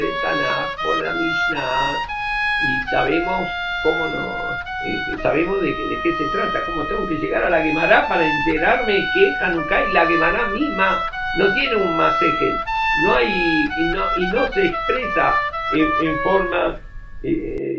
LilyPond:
\new Staff \with { instrumentName = "oboe" } { \time 4/4 \tempo 4 = 116 cis''4. dis''8 f''4 ais''4 | gis''4. fis''8 f''2~ | f''4 fis''4 dis''2~ | dis''2~ dis''8 gis''4 a''8~ |
a''8 fis''2 d''4.~ | d''8 e''4 fis''4 e''4.~ | e''8 a''4 gis''4 fis''8 e''8 fis''16 g''16 | fis''8 e''8 d''4 e''8 d''8 cis''4 | }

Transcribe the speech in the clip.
el Tanakh, por la Mishnah y sabemos cómo no, eh, sabemos de, de, qué se trata, cómo tengo que llegar a la Gemara para enterarme que Hanukkah y la Gemara misma no tiene un masejet, no hay y no, y no se expresa en, forma eh,